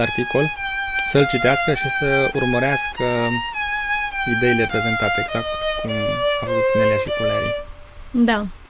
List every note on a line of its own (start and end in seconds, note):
0.00 0.56 G#5
0.56 1.15 G5
1.16 1.74 F5
1.74 2.33 G5
2.34 2.93 G#5
2.96 3.53 A#5
3.53 4.11 G#5
4.11 4.69 G5
4.69 5.28 F5
5.28 5.87 D#5
5.88 6.47 D5
6.47 7.05 C5
7.06 7.65 D5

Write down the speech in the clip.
articol, să-l citească și să urmărească ideile prezentate, exact cum a făcut Nelia și cu Larry. Da.